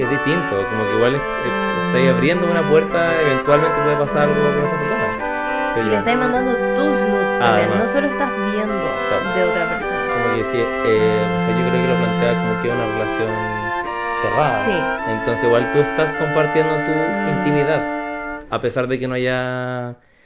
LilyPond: <<
  \new Staff \with { instrumentName = "trumpet" } { \time 4/4 \tempo 4 = 104 d''1~ | d''4 e''4 c''4 d''4 | c''4 b'4 a'4 g'4~ | g'4 d''2 e''4 |
f''4 g''8 f''8 e''4 f''4~ | f''2 g''4 a''4 | ais''4 g''4 a''4 g''4 | f''1 | }
  \new Staff \with { instrumentName = "oboe" } { \time 4/4 a'4 b'4 c''2 | b'4 c''4 e'4 b'4 | a'4 g'4. fis'8 g'4~ | g'2 b'4 c''4~ |
c''4 d''4 c''2~ | c''1 | d''4 c''8 ais'8 a'2~ | a'1 | }
  \new Staff \with { instrumentName = "trombone" } { \time 4/4 fis'4. g'8 a'2 | g'2 a'4 e'4~ | e'4 d'4. c'8 b4~ | b2 g'2 |
a'4 g'2 a'4~ | a'2 g'4 f'4~ | f'4 e'2. | d'1 | }
  \new Staff \with { instrumentName = "cello" } { \time 4/4 d'8 cis'8 b4 a8 g8 f4 | g4 c8 c'8 b8 a8 gis4 | a4 b8 c'8 d'8 d8 g4~ | g2. c'8 b8 |
a4 b4 c'4 f4~ | f2 e'4 f'4 | ais4 c'4 cis'2 | d'1 | }
>>